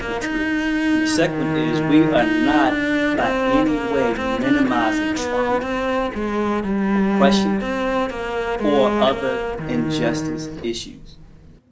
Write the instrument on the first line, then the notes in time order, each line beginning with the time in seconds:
cello
0.00 A#3
0.21 D#4
1.19 D#3
2.19 D#4
2.67 D4
3.21 C4
3.66 A#3
4.16 C4
4.42 D4
4.68 D#4
5.15 B3
5.62 C4
6.14 G#3
6.63 G3
7.60 C4
8.09 A#3
8.59 G#3
9.09 A#3
9.58 D#3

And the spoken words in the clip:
the truth. And the second one is we are not by any way minimizing trauma, oppression, or other injustice issues.